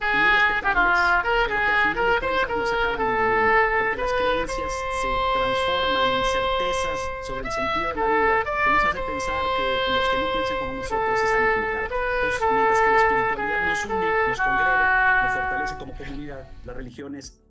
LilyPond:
\new Staff \with { instrumentName = "oboe" } { \time 4/4 \tempo 4 = 121 gis'4~ gis'16 g'16 f'4 ais'8 gis'4 | ais'8 c''8 ais'4 a'2 | b'4 c''2.~ | c''2. e''4 |
a'4 d''4 c''2~ | c''2 a'2 | b'4 a'2 gis'4 | a'4 fis'2. | }